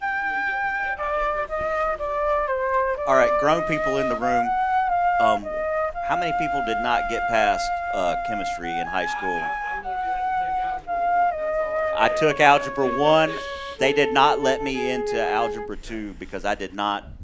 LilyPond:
\new Staff \with { instrumentName = "flute" } { \time 4/4 \tempo 4 = 122 g''2 d''4 dis''4 | d''4 c''4 d''4 dis''4~ | dis''8 f''8 fis''4 f''4 dis''4 | f''1~ |
f''4. fis''8 gis''2 | fis''2 f''4 dis''4~ | dis''4 cis''2. | a'2 gis'2 | }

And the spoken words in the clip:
I mean, yep, I, I, I coached him at Missouri Central High School. All right, grown people in the room. Um, how many people did not get past uh, chemistry in high school? I, I literally had to take algebra one. That's all I had. I took algebra one. They did not let me into algebra two because I did not.